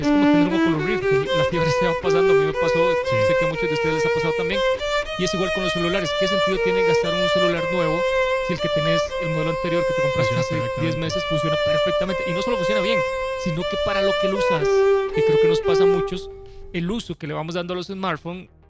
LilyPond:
\new Staff \with { instrumentName = "violin" } { \time 4/4 \tempo 4 = 119 d'4 e'8 fis'8 g'8 c''8 b'4 | g'4 b'4 c''4 ais'4~ | ais'4 c''8 d''8 dis''2 | d''4 ais'4 d''4 c''4~ |
c''4 d''4 c''2~ | c''2 d''2 | c''2. d''4~ | d''8 b'8 g'4 a'4 g'4 | }